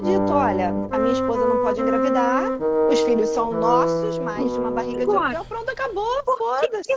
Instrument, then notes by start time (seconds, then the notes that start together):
bassoon
0.00 G2
0.89 C4
1.32 B3
1.76 C4
2.58 D#3
3.50 E3
4.33 B2